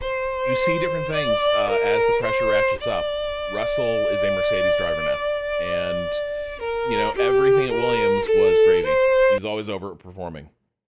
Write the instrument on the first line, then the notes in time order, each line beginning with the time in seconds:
violin
0.01 C5
1.12 D5
1.67 A#4
2.21 C5
2.80 D5
6.59 A#4
7.16 G4
7.69 A#4
8.27 A4
8.83 C5